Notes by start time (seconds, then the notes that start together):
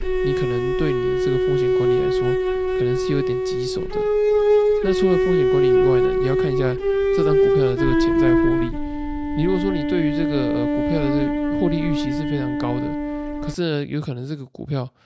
0.02 F#4
3.90 G#4
4.83 F#4
6.79 G4
7.76 E4
8.71 D4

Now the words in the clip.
你可能对你的这个风险管理来说，可能是有点棘手的。那除了风险管理以外呢，也要看一下这张股票的这个潜在获利。你如果说你对于这个呃股票的这个获利预期是非常高的，可是呢，有可能这个股票